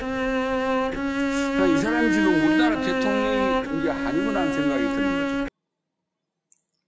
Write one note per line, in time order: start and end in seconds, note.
0.00 0.91 C4
0.95 1.83 C#4
1.83 2.73 D#4
2.73 3.64 C4
3.65 5.47 C#4